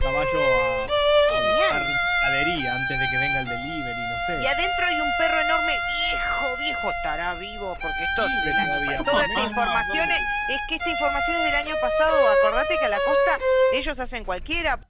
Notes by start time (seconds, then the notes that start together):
0.01 C5
0.88 D5
1.29 D#5
1.71 F5
2.58 G5
3.46 F5
7.80 G5
9.04 A#5
9.51 G#5
10.79 F5
11.66 D#5
12.09 C#5
12.52 D#5
12.94 C#5
13.40 C5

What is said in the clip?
caballo a, a buscar mercadería antes de que venga el delivery, no sé. Y adentro hay un perro enorme, viejo, viejo, estará vivo, porque esto es Vive del año pasado. Toda esta información es, es que esta información es del año pasado. Acordate que a la costa ellos hacen cualquiera,